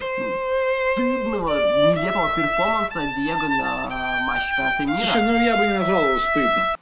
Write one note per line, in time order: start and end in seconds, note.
0.00 1.43 C5
1.47 1.95 D5
1.95 2.90 E5
2.90 3.87 A5
3.89 4.86 G5
4.87 5.79 F5
5.79 6.75 E5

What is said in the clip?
ну, стыдного, нелепого перформанса Диего на матче чемпионата мира. Слушай, ну я бы не назвал его стыдно.